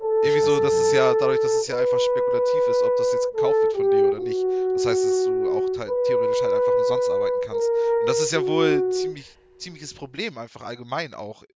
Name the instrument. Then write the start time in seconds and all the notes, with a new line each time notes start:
horn
0.00 A4
1.68 B4
3.34 A4
3.73 G4
4.17 F#4
5.86 B4
7.51 A#4
8.32 F#4